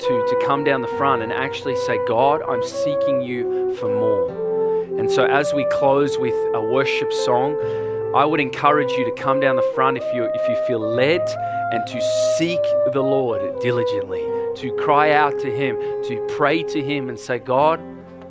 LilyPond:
\new Staff \with { instrumentName = "horn" } { \time 4/4 \tempo 4 = 111 b'4 ais'2 b'4 | ais'8 b'8 cis''4 fis'4 b'4 | a'4 g'4 d''4 a'4~ | a'1 |
b'4 c''4 ais'8 dis''4. | d''8 dis''8 f''4 dis''4 d''4 | dis''8 cis''8 b'4 ais'4 gis'4~ | gis'1 | }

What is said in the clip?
to, to come down the front and actually say, God, I'm seeking you for more. And so as we close with a worship song, I would encourage you to come down the front if you, if you feel led and to seek the Lord diligently, to cry out to Him, to pray to Him and say, God,